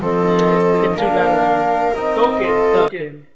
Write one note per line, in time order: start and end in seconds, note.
0.00 0.94 F3
0.00 0.96 C4
0.00 0.95 A4
0.00 0.98 D#5
0.94 1.91 A#3
0.94 1.93 D4
0.94 2.41 A#4
0.94 1.94 F5
1.94 2.88 C4
1.94 2.42 D#4
1.94 2.88 D#5
2.43 2.88 F4
2.43 2.88 A4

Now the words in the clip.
y a este. Qué de- chulada, güey. Token, token. Token.